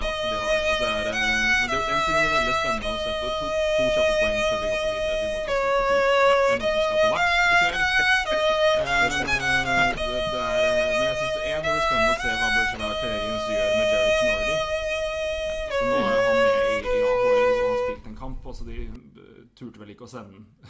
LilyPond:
\new Staff \with { instrumentName = "violin" } { \time 4/4 \tempo 4 = 107 dis''2 fis''4 e''4~ | e''4 dis''2.~ | dis''4.~ dis''16 cis''2 dis''16~ | dis''8. f''4 fis''4 dis''4 f''16~ |
f''16 fis''16 gis''16 fis''8 f''8 dis''2~ dis''16~ | dis''8. e''4 fis''4 dis''4~ dis''16~ | dis''1 | cis''2 b'2 | }